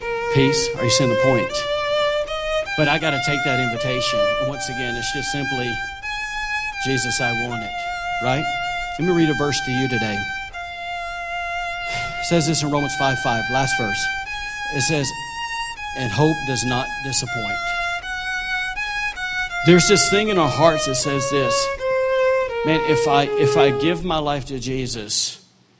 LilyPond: \new Staff \with { instrumentName = "violin" } { \time 4/4 \tempo 4 = 80 ais'4 c''4 d''4 dis''8 g''8 | f''4 d''4 g''2 | gis''4 g''4 f''2 | g''2 f''2~ |
f''4 g''2 gis''4 | ais''4 gis''2 f''4 | fis''4 gis''8 fis''8 f''4 dis''4 | cis''4 c''4 ais'4 gis'4 | }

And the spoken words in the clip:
peace. Are you seeing the point? But I got to take that invitation. And once again, it's just simply, Jesus, I want it, right? Let me read a verse to you today. It says this in Romans 5 5, last verse. It says, and hope does not disappoint. There's this thing in our hearts that says this man, if I, if I give my life to Jesus,